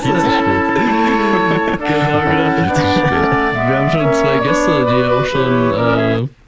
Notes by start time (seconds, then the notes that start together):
0.00 C#4 E4 A4 A5
0.87 A3 C#5
1.78 D4 A4 F#5
2.21 C#4 E4
2.66 B3 D4 D5
3.07 A3 C#4
3.53 G#3 B3 E5
3.98 A#3 C#4 C#5
4.39 B3 D4 D5
4.84 F#4 B4
5.31 E3 G4 C#5
5.75 C#4 A#4 D5
5.94 G#4 E5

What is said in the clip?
Viel zu spät. Genau, genau. Viel zu spät. Wir haben schon zwei Gäste, die auch schon äh,